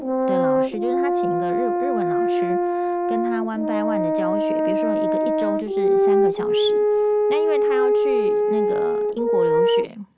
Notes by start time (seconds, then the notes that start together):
0.00 C4
0.72 F4
3.53 D#4
5.66 G4
6.33 G#4
9.16 A#4